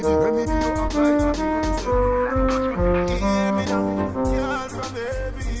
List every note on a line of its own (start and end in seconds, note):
0.00 0.45 D#3
0.45 0.91 D#4
0.92 1.36 D4
1.36 1.82 D#4
1.84 2.28 B3
2.28 2.73 C4
2.74 3.19 F3
3.19 3.65 G3
3.65 4.11 G2
4.12 4.58 C3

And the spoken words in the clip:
the remedy you apply on it Me say Hear me now, girl from every